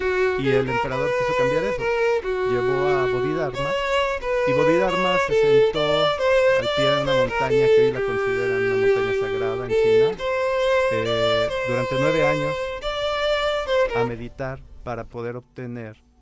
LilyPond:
\new Staff \with { instrumentName = "violin" } { \time 4/4 \tempo 4 = 136 fis'4 gis'8 ais'8 b'2 | ais'4 fis'2. | cis''4. b'4. cis''4 | a'4 d''4 c''4 d''4 |
c''8 ais'8 a'4 g'2~ | g'2 a'4 c''4~ | c''4 d''4 c''2~ | c''4 d''2 c''8 ais'8 | }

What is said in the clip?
Y el emperador quiso cambiar eso. Llevó a Bodhidharma y Bodhidharma se sentó al pie de una montaña que hoy la consideran una montaña sagrada en China, eh, durante nueve años a meditar para poder obtener